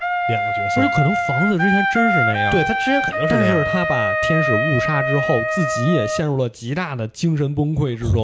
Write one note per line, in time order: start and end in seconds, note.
0.00 1.56 F5
1.58 1.94 G5
1.94 2.33 F5
2.34 3.12 G5
3.12 6.23 D#5